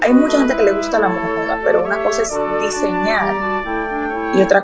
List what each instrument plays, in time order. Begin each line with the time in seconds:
0.00 bassoon B3, clarinet F#4, oboe B4, flute D#5
0.26 bassoon A3
0.47 bassoon G#3, clarinet E4, flute E5
0.91 bassoon A3, oboe A4, flute C#5
1.60 clarinet F#4, flute D5
1.83 clarinet G4, oboe C#5, flute E5
2.28 bassoon D3, clarinet F#4, oboe A4, flute D5
2.71 bassoon D4, oboe D5, flute A5
3.17 bassoon G3, clarinet G4, flute A#5
3.40 clarinet F#4, flute A5
3.63 bassoon A3, clarinet E4, flute G5
3.89 clarinet D4
4.08 clarinet E4, oboe C#5